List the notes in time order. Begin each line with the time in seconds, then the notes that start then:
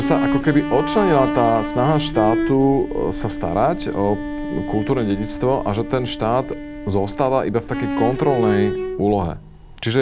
0.00 C#4
0.43 D4
2.13 E4
2.56 D4
7.70 C#4
8.14 F#4